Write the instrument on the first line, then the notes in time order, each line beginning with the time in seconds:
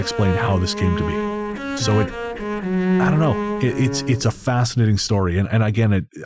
cello
0.00 A#3
0.50 G#3
1.57 C#4
1.82 C4
2.09 A#3
2.39 G#3
2.62 F#3
3.14 G#3
3.69 C#3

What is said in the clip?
explain how this came to be. So yeah. it, I don't know. It, it's it's a fascinating story, and and again, it